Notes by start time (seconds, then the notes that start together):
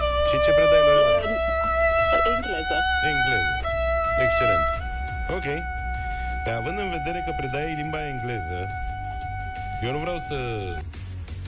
0.00 D5
1.22 E5
2.42 F#5
3.63 E5
4.79 F#5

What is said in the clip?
Și ce predai, Loredana? Uh, engleză. Engleză. Excelent. Ok. Pe având în vedere că predai limba engleză, eu nu vreau să...